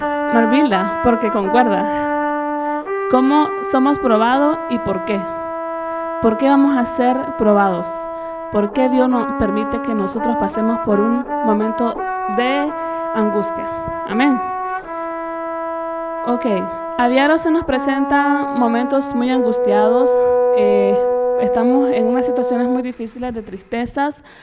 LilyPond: \new Staff \with { instrumentName = "trombone" } { \time 4/4 \tempo 4 = 84 d'4 e'4 d'2 | g'2 e'2~ | e'1~ | e'16 d'8 cis'4. d'8 e'8 cis'8 d'16~ |
d'16 e'8 fis'4 e'2 fis'16~ | fis'8. e'2.~ e'16~ | e'8. cis'2~ cis'16 b4~ | b1 | }